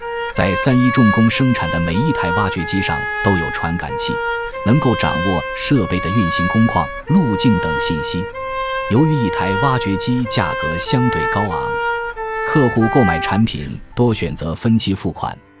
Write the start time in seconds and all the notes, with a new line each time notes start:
0.00 A#4
0.35 C5
0.68 C#5
1.31 C5
1.93 A#4
2.56 G#4
3.88 A#4
4.52 C5
5.74 C#5
7.06 A#4
8.33 C5
8.94 A#4
10.24 C5
10.86 A4
11.49 A#4
12.16 A4
12.79 G4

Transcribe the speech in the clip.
在三一重工生产的每一台挖掘机上都有传感器，能够掌握设备的运行工况、路径等信息。由于一台挖掘机价格相对高昂，客户购买产品多选择分期付款，